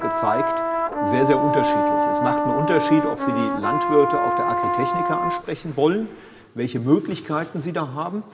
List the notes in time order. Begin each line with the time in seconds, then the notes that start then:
0.00 E4
0.91 D4
3.17 C#4
3.62 F4